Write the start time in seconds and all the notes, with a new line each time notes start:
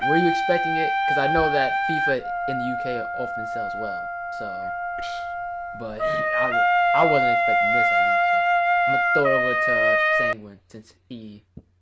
0.00 G5
2.17 F5
5.99 D#5
6.51 F5
9.24 D#5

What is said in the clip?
Were you expecting it? Because I know that FIFA in the UK often sells well. So, but I I wasn't expecting this at least. So I'm gonna throw it over to Sanguine since he